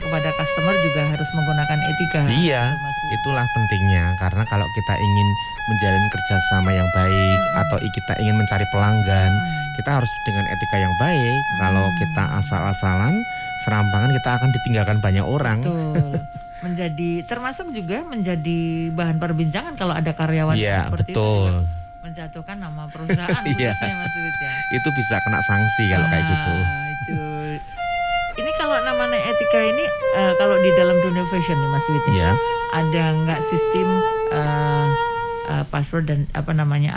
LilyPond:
\new Staff \with { instrumentName = "violin" } { \time 4/4 \tempo 4 = 54 cis''4 fis''4 gis''2 | ais''4 gis''8 fis''8 e''4 fis''4~ | fis''4 gis''2 fis''4~ | fis''2 f''2~ |
f''1~ | f''4 g''2.~ | g''4 f''8 dis''8 d''4 c''4 | ais'2 a'4 ais'4 | }